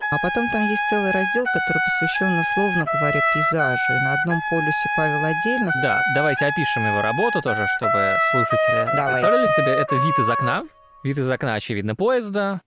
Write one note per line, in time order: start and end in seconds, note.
0.00 1.41 G#5
1.44 2.13 F#5
2.13 2.83 G#5
2.85 3.56 E5
3.57 4.28 F#5
4.28 5.67 G#5
5.67 6.37 F#5
6.37 7.42 G#5
7.46 7.81 F#5
7.82 8.49 E5
8.49 8.85 D#5
8.86 9.03 E5
9.05 9.21 F#5
9.21 9.88 D#5
9.88 10.59 C#5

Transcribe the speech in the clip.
А потом там есть целый раздел, который посвящен, условно говоря, пейзажу. И на одном полюсе Павел отдельно, Да, давайте опишем его работу тоже, чтобы слушатели Давайте. представляли себе. Это вид из окна. Вид из окна, очевидно, поезда.